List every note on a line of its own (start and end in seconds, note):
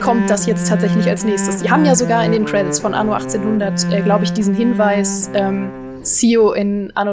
0.00 0.37 G3
0.37 1.17 F3
1.19 1.59 G3
1.59 1.99 F3
2.01 2.40 E3
2.40 2.80 D3
2.82 3.60 C3
3.60 4.40 F3
4.42 5.21 G3
5.21 6.01 C3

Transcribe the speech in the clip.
kommt das jetzt tatsächlich als nächstes. Sie haben ja sogar in den Credits von Anno 1800, äh, glaube ich, diesen Hinweis, ähm, CEO in Anno